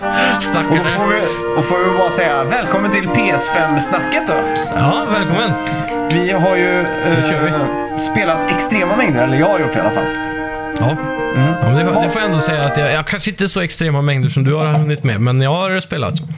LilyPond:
<<
  \new Staff \with { instrumentName = "flute" } { \time 4/4 \tempo 4 = 148 g'4 ais'4 c''4 d''4~ | d''2~ d''8 c''4 f''8~ | f''8 g''4 gis''4 g''4 f''8~ | f''8 dis''8 f''2~ f''8 g''8~ |
g''2~ g''8 gis''4 g''8~ | g''4. gis''4 g''4.~ | g''1 | f''2 dis''2 | }
  \new Staff \with { instrumentName = "oboe" } { \time 4/4 d'4 g'8 ais'4 a'8 ais'4~ | ais'2~ ais'8 g'8 a'8 ais'8~ | ais'4. gis'4 g'8 gis'8 ais'8~ | ais'4. c''4 ais'4.~ |
ais'1~ | ais'8 d''4 c''4 ais'4.~ | ais'2. c''4~ | c''4 ais'8 gis'4 f'8 g'4 | }
  \new Staff \with { instrumentName = "clarinet" } { \time 4/4 ais4 d'4 f'2~ | f'2~ f'8 dis'4 f'8~ | f'8 dis'8 d'8 dis'2 d'8~ | d'8 dis'2 d'4 dis'8~ |
dis'2~ dis'8 f'4 dis'8~ | dis'8 d'4 dis'2~ dis'8~ | dis'1~ | dis'4 d'4 dis'4 ais4 | }
  \new Staff \with { instrumentName = "bassoon" } { \time 4/4 g2 f4 ais4~ | ais2~ ais8 c'4 d'8~ | d'8 dis'4 c'4 ais4 gis8~ | gis8 g4 gis4 ais4 dis8~ |
dis2~ dis8 d'4 dis'8~ | dis'8 b4 c'8 d'8 dis'4 dis8~ | dis4. dis'4 d'8 c'8 ais8 | gis8 f8 ais4 dis2 | }
>>